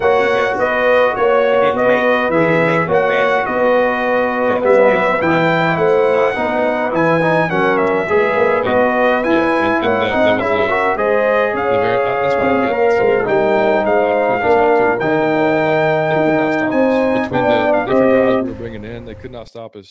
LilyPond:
<<
  \new Staff \with { instrumentName = "trumpet" } { \time 4/4 \tempo 4 = 104 fis''4 dis''4 cis''4 dis''4 | e''4 fis''4 dis''2 | e''4 g''4 fis''2 | gis''4 fis''8 e''4. dis''4 |
gis''4 fis''4 e''4 dis''4 | f''2. g''4 | f''2 g''2~ | g''4 gis''4 g''8. f''16 dis''4 | }
  \new Staff \with { instrumentName = "horn" } { \time 4/4 cis''4 b'4 cis''4 b'4~ | b'4 cis''4 b'2~ | b'2 c''4 b'4~ | b'4 ais'4 b'2~ |
b'4 cis''8 dis''8 gis'8 ais'8 c''4 | cis''2~ cis''8 c''8 ais'4 | c''4 ais'2.~ | ais'4 c''4 d''4 c''4 | }
  \new Staff \with { instrumentName = "trombone" } { \time 4/4 fis'1 | gis'4 fis'2. | b4 e'2 dis'4 | e'8 dis'8 cis'4 gis'4 fis'4 |
e'4. dis'8 e'8 fis'8 gis'4~ | gis'2 ais'4 dis'4~ | dis'4 d'4 dis'2~ | dis'2 d'4 g'4 | }
  \new Staff \with { instrumentName = "tuba" } { \time 4/4 ais4 b4 ais4 b4 | e4 ais4 b2 | g8 fis8 e4 a4 b4 | e4 fis4 gis8 ais8 b4 |
e'4 ais8 c'8 cis'4 gis4 | cis'4. c'8 ais8 gis8 g4 | gis4 ais4 dis2 | dis'4 c'4 b4 c'4 | }
>>